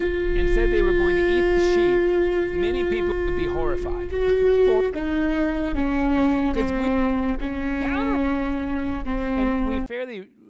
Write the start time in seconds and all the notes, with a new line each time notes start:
0.00 F4
4.10 F#4
4.94 D#4
5.75 C#4
6.55 C4
7.40 C#4
9.04 C4